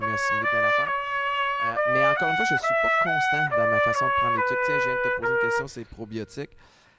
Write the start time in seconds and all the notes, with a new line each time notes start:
0.00 C#5
0.43 D5
0.86 C#5
1.75 D5
2.16 F#5
2.62 E5
3.06 F#5
3.50 D5
3.94 C#5
4.37 B4
5.22 A#4